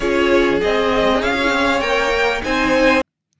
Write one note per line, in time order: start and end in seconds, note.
0.00 0.60 C#4
0.00 0.60 F4
0.00 1.18 G#4
0.00 0.58 C#5
0.60 1.22 C4
0.60 1.81 G#4
0.60 1.21 D#5
1.21 1.80 C#4
1.21 2.42 C#5
1.21 1.80 F5
1.80 2.41 A#3
1.80 2.42 A#4
1.80 2.41 G5
2.42 3.02 C4
2.42 3.02 D#4
2.42 3.02 C5
2.42 3.02 G#5